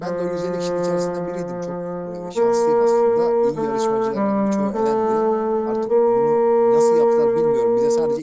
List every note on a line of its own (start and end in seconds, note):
0.00 2.34 F3
2.34 3.51 A#3
3.55 4.13 A3
4.13 4.72 G3
4.72 5.88 A3
5.88 8.19 A#3